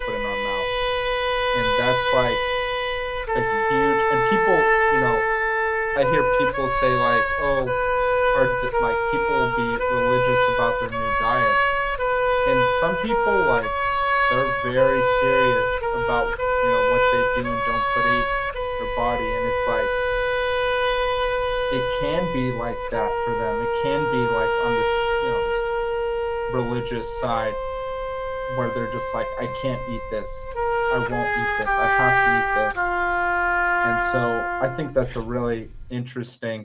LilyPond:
\new Staff \with { instrumentName = "oboe" } { \time 4/4 \tempo 4 = 55 b'2. a'4~ | a'4. b'8 cis''4 b'4 | ais'4 b'4 cis''4 b'4 | ais'8 cis''4 b'4 ais'8 b'4 |
cis''4 b'2.~ | b'4 ais'2.~ | ais'4 c''2. | ais'8 gis'8 g'4 f'2 | }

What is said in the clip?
put in our mouth, and that's like a mm-hmm. huge. And people, you know, I hear people say like, "Oh, are like people will be religious about their new diet," and some people like they're very serious about you know what they do and don't put in their body. And it's like it can be like that for them. It can be like on this you know religious side where they're just like i can't eat this. I won't eat this. I have to eat this and so i think that's a really interesting